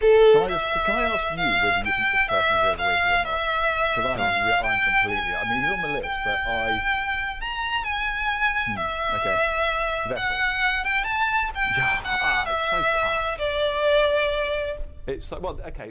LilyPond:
\new Staff \with { instrumentName = "violin" } { \time 4/4 \tempo 4 = 130 a'4 e''2 f''4 | g''4 e''4 f''4 e''4~ | e''4 f''4 g''4 gis''4~ | gis''4 g''2. |
ais''4 gis''2 e''4~ | e''2 fis''4. g''8 | a''4 g''4 fis''4 e''4~ | e''4 d''2. | }